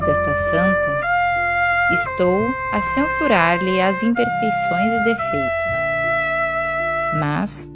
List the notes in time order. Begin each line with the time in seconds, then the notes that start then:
0.00 D5
1.02 F5
2.05 C5
4.15 F5
5.18 E5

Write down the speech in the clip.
desta santa, estou a censurar-lhe as imperfeições e defeitos. Mas